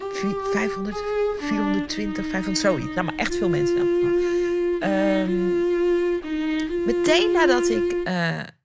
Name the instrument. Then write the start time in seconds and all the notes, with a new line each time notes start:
viola
0.00 G4
0.91 G#4
1.40 D4
1.89 D#4
3.29 F4
4.81 D#4
5.27 F4
6.23 D#4
6.69 F4